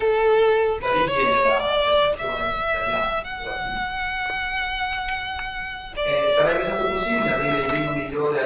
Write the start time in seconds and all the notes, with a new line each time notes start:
0.00 A4
0.81 B4
1.07 C#5
1.59 D5
2.18 E5
3.23 F#5
5.96 D5
6.48 E5